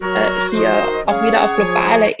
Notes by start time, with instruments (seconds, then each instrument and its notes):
0.00 bassoon F#3, clarinet F#4, oboe A#4, flute C#5
0.51 bassoon F3, oboe C5, flute D#5
0.81 bassoon D#3
1.04 bassoon C#3, clarinet G#4, oboe C#5, flute F5
1.32 flute F#5
1.56 bassoon F3, flute G#5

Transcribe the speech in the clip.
äh, hier auch wieder auf globaler